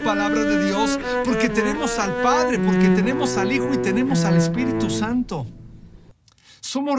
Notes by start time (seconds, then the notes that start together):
0.00 D4
0.74 C#4
1.01 B3
1.27 A3
1.49 G#3
1.75 A#3
2.03 B3
2.54 F#3
3.03 B2
4.09 E3
4.55 A2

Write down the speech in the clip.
palabra de Dios, porque tenemos al Padre, porque tenemos al Hijo y tenemos al Espíritu Santo. Somos